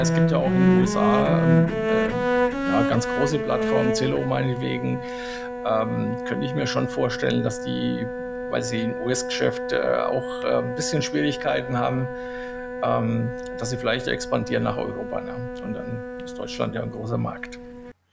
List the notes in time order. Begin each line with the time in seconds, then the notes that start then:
0.00 E3
0.45 F#3
0.84 G#3
1.27 E3
1.70 A3
2.10 B3
2.52 C#4
2.94 B3
3.32 A3
4.18 B3